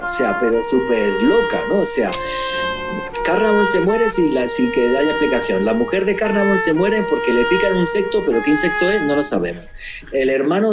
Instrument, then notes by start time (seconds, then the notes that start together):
oboe
0.00 F4
0.53 A#4
2.07 C5
3.12 A#4
3.87 A4
4.13 A#4
6.22 A4
6.75 A#4
8.31 G#4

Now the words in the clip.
o sea, pero súper loca, ¿no? O sea, Carnavon se muere sin, que haya explicación. La mujer de Carnavon se muere porque le pican un insecto, pero qué insecto es no lo sabemos. El hermano